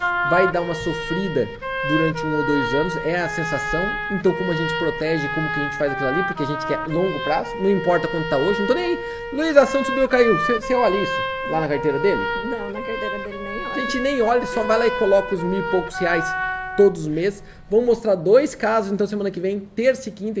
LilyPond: \new Staff \with { instrumentName = "oboe" } { \time 4/4 \tempo 4 = 113 f'4 ais'2 c''4 | ais'2 gis'2 | ais'4. gis'4. g'4 | dis'4 c''4 ais'2~ |
ais'2 c''4 d''4 | c''2 ais'2 | c''4 cis''2 b'4~ | b'4 ais'4 fis'2 | }